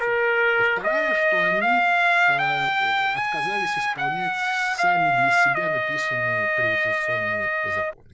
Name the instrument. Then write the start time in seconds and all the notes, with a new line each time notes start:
trumpet
0.00 A#4
0.83 D#5
1.61 F5
2.38 G5
3.15 G#5
3.97 F#5
4.78 F5
5.54 D#5